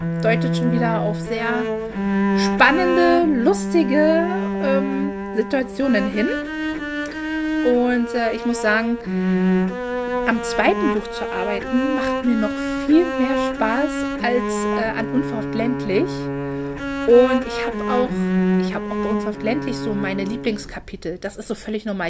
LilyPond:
\new Staff \with { instrumentName = "cello" } { \time 4/4 \tempo 4 = 93 e2 a4 g4 | c'4 g2.~ | g4 c'8 d'8 dis'8 d'8 dis'4 | ais2 fis4 b4 |
ais8 gis8 ais4 c'4 cis'4 | c'4 cis'4 gis4 cis4~ | cis2 cis'8 c'8 ais8 gis8 | fis4 gis4 cis2 | }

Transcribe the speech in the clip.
deutet schon wieder auf sehr spannende, lustige ähm, Situationen hin. Und äh, ich muss sagen, am zweiten Buch zu arbeiten macht mir noch viel mehr Spaß als äh, an Unverhofft ländlich. Und ich habe auch, ich habe auch bei Unverhofft ländlich so meine Lieblingskapitel. Das ist so völlig normal.